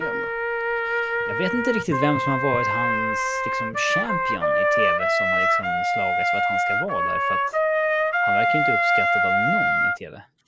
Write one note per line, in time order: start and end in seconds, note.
0.00 1.88 A#4
1.91 3.73 C5
3.73 4.05 D5
4.08 4.39 C5
4.40 4.99 D5
4.99 5.61 E5
5.62 6.88 F5
6.88 7.51 C#5
7.52 8.12 D#5
8.12 9.97 F5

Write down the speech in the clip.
igen då? Jag vet inte riktigt vem som har varit hans liksom, champion i tv som har liksom slagits för att han ska vara där. För att han verkar inte uppskattad av någon i tv.